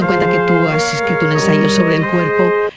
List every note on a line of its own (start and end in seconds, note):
0.00 0.70 F3
0.00 0.68 G#4
0.00 0.69 C5
0.00 1.34 F5
0.68 1.02 A#3
0.68 2.04 A#4
0.68 2.01 C#5
1.02 1.36 G#3
1.34 2.05 G3
1.34 2.69 D#5
2.01 2.69 G#3
2.01 2.69 G#4
2.01 2.69 C5